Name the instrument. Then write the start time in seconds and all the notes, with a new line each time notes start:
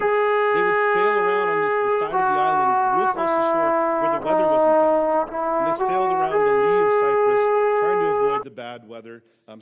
trombone
0.00 G#4
2.12 F#4
3.16 E4
4.21 D#4
5.27 E4
5.79 F#4
6.31 G#4